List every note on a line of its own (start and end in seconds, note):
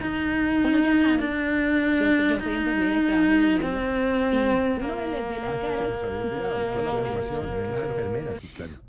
0.00 1.19 D#4
1.19 2.39 D4
2.39 3.59 D#4
3.62 4.81 C4
4.81 8.39 A#3